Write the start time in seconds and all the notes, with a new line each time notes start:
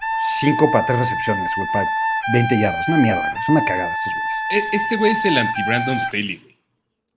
0.00 A5
2.22 G5
3.34 A5
5.55 G5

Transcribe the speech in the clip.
5 para 3 recepciones, güey, para 20 yardas. Una mierda, güey. Es una cagada estos güeyes. E, este güey es el anti-Brandon Staley, güey.